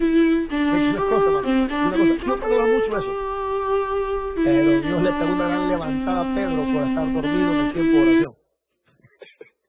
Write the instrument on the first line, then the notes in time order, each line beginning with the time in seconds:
viola
0.00 E4
0.50 D4
0.97 G4
1.43 C4
1.69 D4
1.93 E4
2.22 F4 G4
2.42 A4
2.91 G4
4.37 E4
4.82 D4
5.83 C4
7.23 D4
7.77 E4